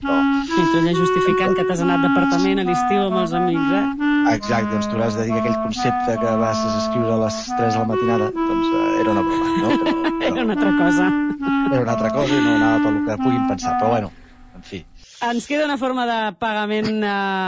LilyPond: \new Staff \with { instrumentName = "clarinet" } { \time 4/4 \tempo 4 = 137 cis'4 e'4 fis'2 | cis'2 b4 a8 b8 | cis'4 d'4 gis2 | a4 b4 a2~ |
a4 b4 fis'4 e'4~ | e'1 | d'2 cis'4 a4 | d'2 c'4 b4 | }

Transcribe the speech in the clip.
però... I tu allà justificant que t'has anat d'apartament a l'estiu amb els amics, eh? Exacte, doncs tu hauràs de dir que aquell concepte que vas escriure a les 3 de la matinada, doncs eh, era una broma, no? Però, però, era una altra cosa. Era una altra cosa i no anava pel que puguin pensar, però bueno, en fi. Ens queda una forma de pagament eh,